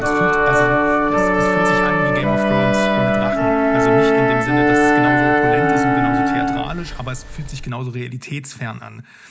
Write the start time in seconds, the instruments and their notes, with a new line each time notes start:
0.00 bassoon D3, clarinet D4, oboe F#4, flute D5
1.12 bassoon F#3, oboe A4
2.21 bassoon G3, oboe B4, flute E5
3.31 clarinet C#4, oboe A4
3.38 bassoon A3
4.45 bassoon D3, clarinet D4, flute F#5
5.54 clarinet C#4